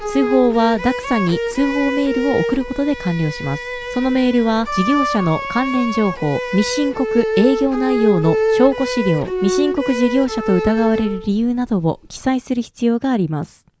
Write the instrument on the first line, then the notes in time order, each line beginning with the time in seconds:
viola
0.00 G#4
0.54 A#4
0.79 B4
1.03 C#5
1.31 A#4
1.55 B4
2.06 A#4
2.59 B4
4.66 D5
5.17 C#5
6.16 B4
6.94 A4
7.72 G#4
8.23 A4
8.72 B4
9.26 F#4
9.76 B4
10.27 A4